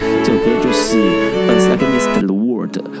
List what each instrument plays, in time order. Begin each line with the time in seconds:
0.00 cello A2, viola C#4, violin E4 A4
0.42 cello A3, viola D4, violin F#4
0.65 violin G#4 B4
0.87 viola E4, violin A4 C#5
1.12 cello G#3
1.31 cello F#3, viola F#4, violin D5
1.77 cello G#3, viola B3, violin B4 E5